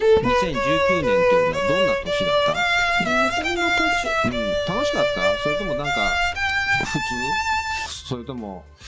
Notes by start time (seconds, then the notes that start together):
0.00 A4
0.23 B4
0.54 C#5
1.02 B4
1.53 C#5
2.05 D5
2.54 F5
3.05 E5
3.30 F5
3.43 G5
3.56 F5
4.04 E5
4.32 D5
5.83 F5
6.35 G5
6.85 A5